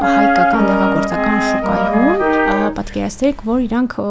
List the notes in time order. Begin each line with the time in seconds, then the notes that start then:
0.00 C#4 G#4 F5
0.52 G3 A#4 D#5
1.09 G#3 C4 G#4
1.62 G3 A#3 A#4
1.92 G#4
2.18 D#3 D#4 G4
2.48 C#5